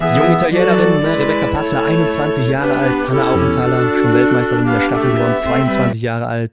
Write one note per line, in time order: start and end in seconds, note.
0.00 0.48 E3
0.00 0.51 B3
0.00 0.49 G#4
0.00 0.49 E5
0.49 1.01 F#3
0.49 1.00 F#4
0.49 1.05 A4
0.49 1.54 D5
1.00 1.55 G#3
1.00 2.55 E4
1.00 1.56 B4
1.54 2.58 A3
1.54 2.60 A4
1.54 2.57 C#5
2.56 3.09 B3
2.56 3.08 D4
2.56 3.60 G4
2.56 3.11 B4
3.10 3.62 C#4
3.10 3.61 E4
3.10 4.64 A4
3.60 5.41 D4
3.60 4.66 D4
3.60 4.63 F#4
4.64 4.90 B3
4.64 5.41 G4
4.64 4.90 F5
4.90 5.16 A3
4.90 5.93 E5
5.17 5.43 B3
5.41 5.67 A3
5.41 5.93 C4
5.41 5.66 C5
5.66 5.92 G3
5.66 5.92 B4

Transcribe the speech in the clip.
Die junge Italienerin, ne, Rebecca Passler, 21 Jahre alt, Hanna Aurenthaler, mhm. schon Weltmeisterin in der Staffel geworden, 22 Jahre alt.